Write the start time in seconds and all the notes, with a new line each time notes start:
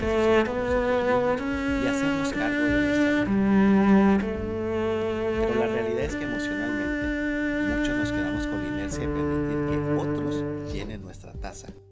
0.00 A3
0.46 B3
1.38 C#4
2.33 D4
3.26 G3
4.21 A3
6.09 D4
8.91 D3